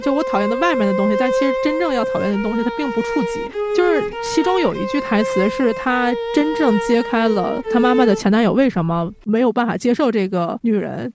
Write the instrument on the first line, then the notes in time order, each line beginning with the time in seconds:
violin
0.00 C5
2.32 A#4
3.52 G#4
4.11 A#4
4.73 C5
5.86 A#4
7.63 A4